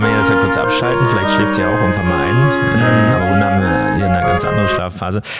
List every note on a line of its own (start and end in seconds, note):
0.00 1.01 A#3
0.00 0.61 C#4
0.00 0.80 F4
0.00 0.60 A#4
0.62 0.79 D#4
0.62 0.82 C5
0.79 1.19 F4
0.79 1.58 A#4
0.79 1.22 C#5
1.03 1.20 G#3
1.20 1.60 G3
1.20 2.01 D#4
1.20 1.38 D#5
1.38 1.57 C#5
1.57 2.00 G#3
1.57 4.18 G#4
1.57 1.97 C5
2.00 2.39 C#3
2.00 2.77 F4
2.00 2.80 C#5
2.39 2.79 C#4
2.77 3.22 C4
2.77 3.17 D#4
2.77 3.19 D#5
3.19 3.60 C#4
3.19 3.58 C#4
3.19 3.58 F5
3.58 3.97 C4
3.58 4.00 D#4
3.58 3.98 G#5
3.97 4.17 C#4
3.97 4.20 C#4
3.97 4.39 F5
4.20 4.37 F3
4.20 4.61 G#4
4.20 4.40 C#5
4.37 4.77 G#3
4.37 4.79 C5
4.37 4.79 D#5
4.64 4.79 F#4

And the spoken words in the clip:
man ja das ja kurz abschalten. Vielleicht schläft er ja auch irgendwann mal ein. Ähm, mhm. aber Hunde haben ja eine ganz andere Schlafphase.